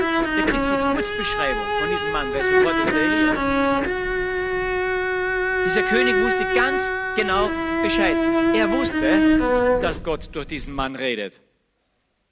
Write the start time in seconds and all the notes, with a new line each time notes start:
0.00 E4
0.23 D#4
0.50 C#4
0.96 G#4
2.39 F#4
2.64 E4
2.90 D#4
3.35 C#4
3.84 F#4
7.45 E4
8.91 D#4
9.39 B3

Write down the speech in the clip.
Der kriegt eine Kurzbeschreibung von diesem Mann, wer sofort ist der Elia. Dieser König wusste ganz genau Bescheid. Er wusste, dass Gott durch diesen Mann redet.